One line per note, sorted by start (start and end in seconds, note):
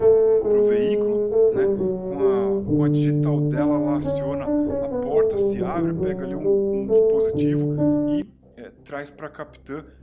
0.00 0.43 A3
0.43 1.31 G#3
1.31 1.53 A3
1.55 1.77 G3
1.78 2.19 F#3
2.19 2.63 G3
2.67 3.55 D3
3.55 3.99 D4
4.03 4.45 C#4
4.45 4.67 D4
4.69 4.91 C#4
4.91 5.10 B3
5.10 5.32 A3
5.33 5.55 G3
5.59 5.74 F#3
5.74 5.97 E3
5.98 6.42 F#3
6.42 6.87 G3
6.88 7.32 A3
7.34 7.77 D3
7.77 8.22 D4